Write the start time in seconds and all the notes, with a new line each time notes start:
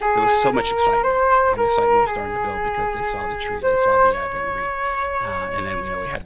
0.00 G#4
0.53 A#4
1.03 C5
1.57 A#4
2.06 G#4
3.62 C5
4.12 C#5